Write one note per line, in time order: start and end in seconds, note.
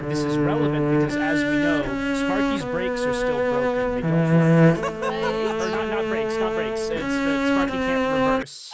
0.00 1.09 D3
1.09 1.82 D4
1.86 2.59 C#4
2.59 4.02 B3
4.02 4.76 E3
4.76 6.95 A3
7.00 7.68 C#4
7.68 8.41 C4